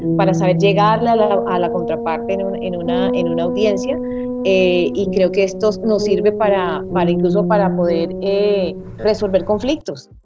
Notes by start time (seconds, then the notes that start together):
0.00 E3
0.95 A#3
2.84 B3
5.03 F#3
5.96 G#3
6.42 F#3
6.91 F3
7.85 F#3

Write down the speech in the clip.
para saber llegarle a la, a la contraparte en, en, una, en una audiencia. y creo que esto nos sirve para, para incluso para poder resolver conflictos.